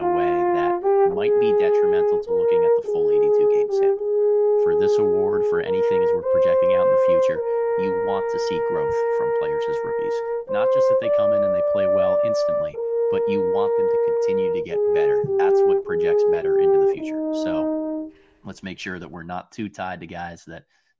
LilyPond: \new Staff \with { instrumentName = "horn" } { \time 4/4 \tempo 4 = 106 f'4. g'8 gis'2 | ais'4 gis'4. g'8 gis'4~ | gis'2 ais'4 c''4~ | c''4 ais'2.~ |
ais'2~ ais'8 c''4 d''8~ | d''2~ d''8 ais'4.~ | ais'2 gis'4 g'4 | gis'4 g'4 dis'2 | }